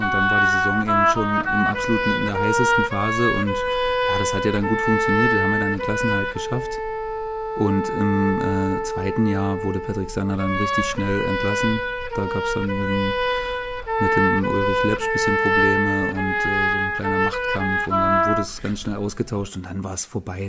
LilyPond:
\new Staff \with { instrumentName = "oboe" } { \time 4/4 \tempo 4 = 104 fis'4. e'8 dis'8 fis'8 b'4 | ais'4 cis''4 b'2 | a'2 b'4 a'4~ | a'1~ |
a'2 cis''4 b'4~ | b'4 ais'4 b'2 | a'4 b'4 a'2 | gis'4. a'8 b'8 gis'8 e'4 | }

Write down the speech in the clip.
Und dann war die Saison eben schon im absoluten, in der heißesten Phase. Und ja, das hat ja dann gut funktioniert. Wir haben ja dann den Klassenhalt geschafft. Und im äh, zweiten Jahr wurde Patrick Sander dann richtig schnell entlassen. Da gab es dann mit dem mit dem Ulrich Lepsch bisschen Probleme und äh, so ein kleiner Machtkampf und dann wurde es ganz schnell ausgetauscht und dann war es vorbei.